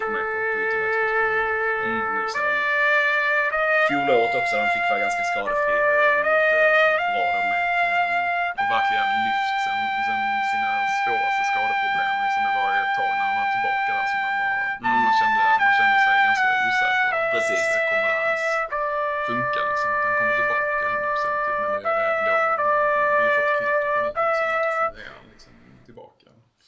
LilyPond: \new Staff \with { instrumentName = "trumpet" } { \time 4/4 \tempo 4 = 77 a'2. d''4~ | d''8 dis''8 f''2 d''4 | dis''4 f''2 g''4~ | g''1~ |
g''2. a''4 | g''4 fis''4 e''2 | d''1 | e''4 d''2 e''4 | }